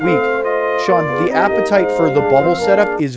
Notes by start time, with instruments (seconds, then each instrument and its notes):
0.00 tuba A3, trombone C4, horn C5, trumpet F5
0.43 trombone F4, trumpet D#5
0.86 tuba A#3, horn A#4, trumpet D5
1.08 tuba B3, horn G#4
1.27 tuba C4, trombone D#4, horn G4, trumpet D#5
1.50 tuba A#3
1.74 tuba G#3, horn C5, trumpet F5
1.96 tuba G3
2.13 tuba G#3, trombone D4, horn G#4
2.38 tuba F3, trombone C4, horn C5
2.58 tuba A#3, trombone D4, horn A#4
2.82 horn G#4